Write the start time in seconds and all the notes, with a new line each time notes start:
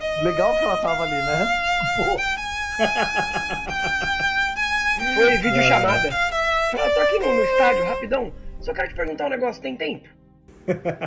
0.00 D#5
0.87 F5
2.17 G5
2.37 G#5
3.69 G5
4.56 G#5
4.98 G5
5.42 F5
5.88 G5
6.10 F5
6.31 E5
6.76 D5
7.21 C5